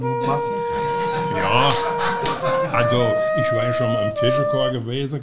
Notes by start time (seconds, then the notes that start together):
0.00 A#4
2.39 C5
2.70 D5
2.97 D#5
4.13 D5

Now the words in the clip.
du machst. Ja, also ich war ja schon mal im Kirchenchor gewesen,